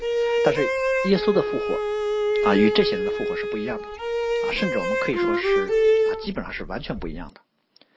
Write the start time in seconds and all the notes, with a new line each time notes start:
0.00 A#4
0.54 C5
1.13 G#4
3.97 A#4
4.56 C5
5.14 F4
5.42 G4
5.68 A4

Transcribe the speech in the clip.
但是耶稣的复活。啊，与这些人的复活是不一样的啊，甚至我们可以说是啊，基本上是完全不一样的。